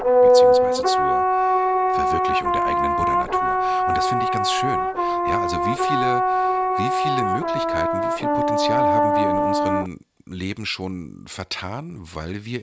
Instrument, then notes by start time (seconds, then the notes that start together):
trombone
0.00 B3
0.82 F#4
2.43 F4
3.31 F#4
4.95 F4
5.78 F#4
7.41 E4
8.21 D4